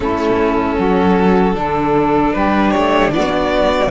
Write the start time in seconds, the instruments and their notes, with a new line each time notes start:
0.00 cello A3, viola C#4, saxophone E4, violin A4
0.76 cello F#3, saxophone F#4
1.54 cello D3, viola D4, saxophone A4
2.33 cello G3, saxophone G4, violin B4
2.71 cello A3, violin C#5
3.11 cello B3, saxophone F#4, violin D5